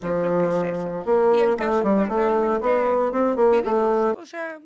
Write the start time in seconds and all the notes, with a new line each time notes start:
0.01 F3
1.05 A#3
1.58 A3
1.83 G3
2.08 A3
2.60 B3
3.12 C4
3.35 A#3
3.64 A3